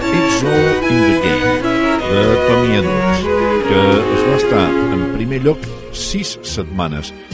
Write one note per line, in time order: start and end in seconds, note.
0.00 0.41 C#4
0.00 0.41 E4
0.00 0.40 C#5
0.00 0.41 A5
0.40 0.83 D#4
0.40 0.80 F#4
0.40 1.80 B4
0.40 0.81 F#5
0.80 1.20 E4
0.80 1.22 E4
0.80 1.21 G#5
1.21 1.60 B3
1.21 1.61 D#4
1.21 1.61 F#5
1.60 1.99 C#4
1.60 2.01 E4
1.60 1.98 E5
1.83 2.02 A#4
1.98 2.79 B3
1.98 3.38 F#4
1.98 2.98 B4
1.98 2.78 D#5
2.81 3.20 F#3
2.81 3.21 C#5
2.98 3.18 A#4
3.20 3.60 G#3
3.20 3.83 G#4
3.20 3.61 B4
3.38 3.48 F4
3.50 3.60 D#4
3.61 4.02 A#3
3.61 4.00 C#4
3.61 3.99 A#4
3.85 4.41 F#4
3.99 4.42 C4
3.99 4.40 D#4
3.99 5.19 G#4
4.41 5.23 C#4
4.41 5.24 C#4
4.41 5.21 F4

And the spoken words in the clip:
It's All in the Game de Tommy Edwards, que es va estar en primer lloc sis setmanes,